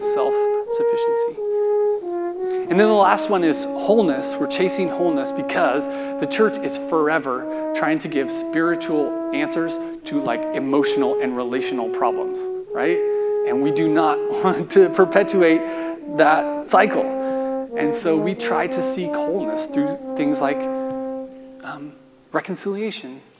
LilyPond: \new Staff \with { instrumentName = "horn" } { \time 4/4 \tempo 4 = 90 gis'4 ais'4 gis'4 f'8 fis'8 | f'8 dis'8 cis'2.~ | cis'2. dis'4 | e'2. dis'4 |
gis'4 fis'2 gis'4~ | gis'2 e'2 | d'4 c'4. ais8 gis8 ais8 | c'8 d'8 dis'8 cis'8 c'2 | }